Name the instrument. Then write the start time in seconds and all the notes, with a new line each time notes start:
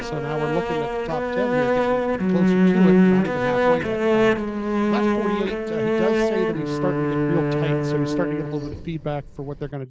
cello
0.00 A#3
1.10 B3
2.18 F#3
3.25 B3
3.82 A3
4.36 G#3
5.49 A3
6.54 D3